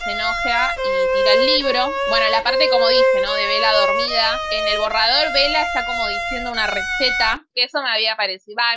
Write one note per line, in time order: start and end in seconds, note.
0.00 0.77 F5
0.77 1.59 C5
1.60 2.42 C#5
2.45 3.25 C5
3.25 4.07 C#5
4.07 4.89 D#5
4.89 6.53 F5
6.53 7.35 F#5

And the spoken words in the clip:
se enoja y tira el libro. Bueno, la parte como dije, ¿no? De Bella dormida. En el borrador Bella está como diciendo una receta, que eso me había parecido, a